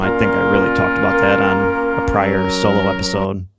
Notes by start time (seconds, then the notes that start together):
0.00 A#2 C#4 F4 A#4
1.10 A#3
2.17 F#3 A#4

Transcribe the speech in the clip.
I think I really talked about that on a prior solo episode.